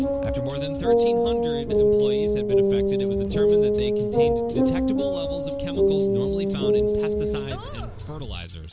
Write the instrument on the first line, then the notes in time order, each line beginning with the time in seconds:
tuba
0.00 C#4
0.83 A#3
1.68 G#3
2.48 G3
3.33 G#3
4.13 A#3
4.56 C4
4.95 C#4
5.75 G3
6.61 G#3